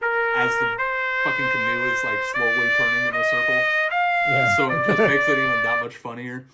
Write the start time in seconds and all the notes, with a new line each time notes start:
0.01 A#4
0.78 C5
2.33 D5
3.12 D#5
3.90 F5
4.68 D5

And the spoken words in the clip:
as the fucking canoe is like slowly turning in a circle. Yeah. So it just makes it even that much funnier.